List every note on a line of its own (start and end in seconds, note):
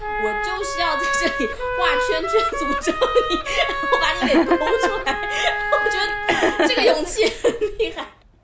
0.00 0.60 G#4
0.60 1.54 C#5
1.58 2.22 B4
2.22 2.51 E5
2.51 2.81 C#5
2.81 3.44 D#5
3.44 4.39 C#5
4.45 5.05 C5
5.05 6.94 G#4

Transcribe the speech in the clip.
我就是要在这里画圈圈诅咒你，然后把你给勾出来。我觉得这个勇气很厉害。